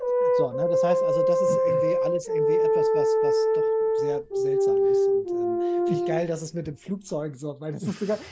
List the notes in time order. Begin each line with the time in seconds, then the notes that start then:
0.00 B4
0.50 C5
2.25 A4
4.30 G4
5.25 F4